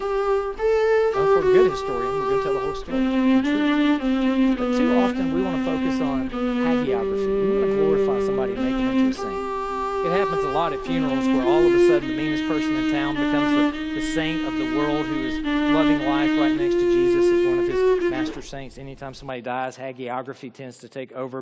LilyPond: \new Staff \with { instrumentName = "viola" } { \time 4/4 \tempo 4 = 105 g'4 a'4 g'8 fis'8 g'4~ | g'4 c'4 d'4 c'4 | b4 c'2 b4 | g2. c'4 |
g'2. c'4 | f'4 dis'2 d'4 | dis'2. d'4 | dis'4 f'2 fis'8 f'16 dis'16 | }